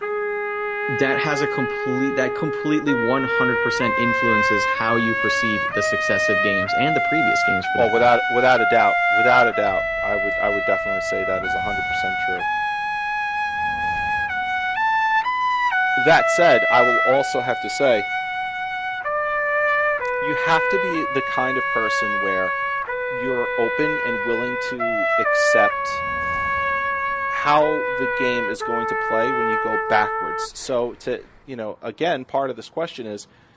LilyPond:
\new Staff \with { instrumentName = "trumpet" } { \time 4/4 \tempo 4 = 63 gis'2. ais'4 | c''4 cis''4 dis''4 f''4 | fis''4 f''4 e''2 | fis''4 gis''2 fis''8 a''8 |
b''8 fis''8 e''4 fis''2 | d''4 b'4 cis''2 | b'2 e''8 d''8 cis''4~ | cis''4 b'4 a'2 | }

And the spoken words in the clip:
that has a complete that completely 100% influences how you perceive the successive games and the previous games for Well, that. without without a doubt, without a doubt, I would I would definitely say that is hundred percent true. That said, I will also have to say, you have to be the kind of person where you're open and willing to accept how the game is going to play when you go backwards. So to you know, again, part of this question is